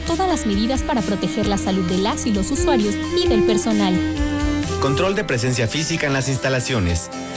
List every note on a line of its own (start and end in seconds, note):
0.00 2.56 D#4
2.56 2.82 F4
2.84 3.10 D#4
3.10 3.62 F4
3.64 4.15 D#4
4.15 4.67 D4
4.67 5.20 G4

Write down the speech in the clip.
todas las medidas para proteger la salud de las y los usuarios y del personal. Control de presencia física en las instalaciones.